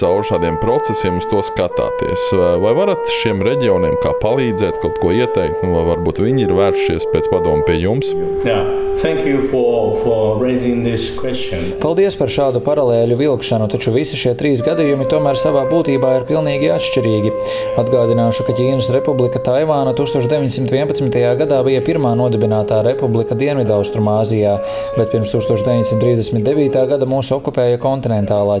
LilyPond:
\new Staff \with { instrumentName = "horn" } { \time 4/4 \tempo 4 = 71 a'2 b'4 ais'4 | b'4 a'2~ a'16 g'8.~ | g'16 a'4 g'2 a'8.~ | a'16 g'2.~ g'8.~ |
g'4~ g'16 d''8 c''4 b'8 c''8.~ | c''2.~ c''16 ais'8.~ | ais'16 gis'2.~ gis'8.~ | gis'4 cis''4 c''4 gis'4 | }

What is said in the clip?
cauri šādiem procesiem, uz to skatāties? Uh, vai varat šiem reģioniem kā palīdzēt, kaut ko ieteikt, vai varbūt viņi ir vēršies pēc padomu pie jums? Yeah. Thank you for, for raising this question. Paldies par šādu paralēļu vilkšanu, taču visi šie trīs gadījumi tomēr savā būtībā ir pilnīgi atšķirīgi. Atgādināšu, ka Ķīnas Republika Taivāna 1911. gadā bija pirmā nodibinātā republika Dienvidaustrumāzijā, bet pirms 1939. gada mūs okupēja kontinentālā